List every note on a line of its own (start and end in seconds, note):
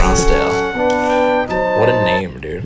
0.00 0.73 F#3
0.00 0.73 C#4
0.00 0.74 A4
0.00 1.09 F#5
0.73 1.46 B3
0.73 1.47 D4
0.73 1.47 B4
1.09 1.46 G5
1.47 2.21 F#3
1.47 2.20 D#4
1.47 2.21 C5
1.47 2.21 A5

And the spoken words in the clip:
Rossdale. What a name, dude.